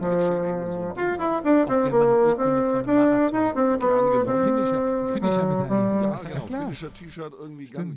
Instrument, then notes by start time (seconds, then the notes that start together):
bassoon
0.00 F3
0.95 F4
1.18 E4
1.43 D4
1.68 C4
1.91 A#3
2.36 C4
2.85 D4
3.32 D#4
3.55 C4
3.79 B3
4.25 C4
5.21 F#3
5.68 G3